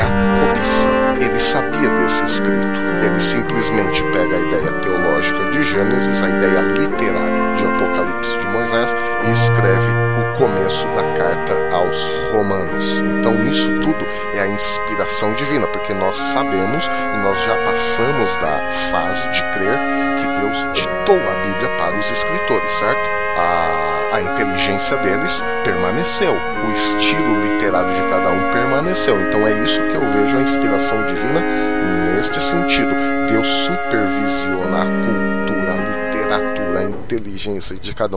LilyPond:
<<
  \new Staff \with { instrumentName = "trumpet" } { \time 4/4 \tempo 4 = 52 g'4. a'8 ais'4 c''4 | d''4 ais'4 c''4 d''4~ | d''4 dis''2.~ | dis''2 f''4 fis''4 |
gis''8 fis''8 f''4 dis''2~ | dis''4 f''4 fis''2 | f''4 dis''4 f''4 fis''4 | f''2 dis''2 | }
  \new Staff \with { instrumentName = "trumpet" } { \time 4/4 d'4 g'8 f'8 g'2 | a'4 g'4 f'2~ | f'4 g'2 ais'4 | c''2 cis''2 |
dis''4. cis''4. c''4~ | c''4 cis''2 c''4 | cis''4 gis'2.~ | gis'2 ais'4 gis'4 | }
  \new Staff \with { instrumentName = "cello" } { \time 4/4 ais8 c'8 d'2 dis'4 | d'2 c'4 ais4~ | ais2. dis'4 | gis'2. ais'4 |
gis'2 ais'4 gis'4~ | gis'2 ais'4 dis'4 | cis'4 dis'4 cis'4 dis'4 | cis'2. c'4 | }
  \new Staff \with { instrumentName = "double bass" } { \time 4/4 g8 a8 ais8 a8 g8 f8 dis4 | fis4 g4 a4 ais4 | ais,4 dis2 g4 | gis2 cis'8 c'8 ais4 |
c'4 cis'4 fis4 gis4~ | gis4 cis'8 c'8 ais4 gis4 | ais4 c'4 cis'4 c'4 | cis'2 g4 gis4 | }
>>